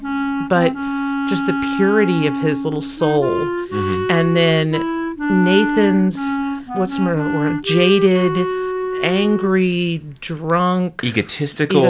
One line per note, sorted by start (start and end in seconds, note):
0.00 0.49 C#4
0.52 0.72 C4
0.72 2.94 C#4
2.96 3.19 D#4
3.19 3.68 F4
3.68 4.66 F#4
4.69 5.15 E4
5.15 6.11 D4
6.11 6.61 C#4
6.65 6.86 B3
6.86 7.11 C#4
7.14 7.63 D4
7.63 8.10 G4
8.10 9.58 F#4